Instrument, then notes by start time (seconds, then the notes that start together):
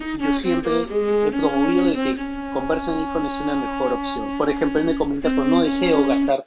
viola
0.00 D#4
0.19 C#4
0.43 C4
0.64 A#3
0.90 G#3
1.32 C#4
1.94 C4
2.17 C#4
5.23 C4
5.65 C#4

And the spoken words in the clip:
y yo siempre he promovido de que un iPhone es una mejor opción. Por ejemplo, él me comenta, pues no deseo gastar